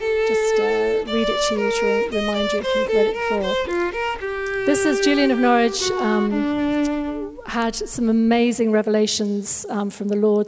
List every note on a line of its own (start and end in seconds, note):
0.00 1.05 A4
1.07 1.56 D5
1.56 2.09 A#4
2.11 2.34 D#5
2.34 2.61 D5
2.62 2.87 C5
2.87 3.13 A4
3.14 3.40 A#4
3.42 3.67 C5
3.67 3.92 F4
3.92 4.18 A#4
4.20 5.78 G4
5.80 6.30 F#4
6.30 7.35 D4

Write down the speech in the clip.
just uh, read it to you to re- remind you if you've read it before. This is Julian of Norwich um, had some amazing revelations um, from the Lord.